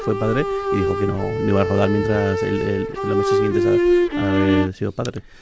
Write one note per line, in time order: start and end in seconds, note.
0.00 1.17 G4
1.18 2.92 A4
2.95 3.50 G4
3.50 4.08 F4
4.11 4.67 D4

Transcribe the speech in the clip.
fue padre y dijo que no, no iba a rodar mientras el, el- los meses siguientes a, a haber sido padre.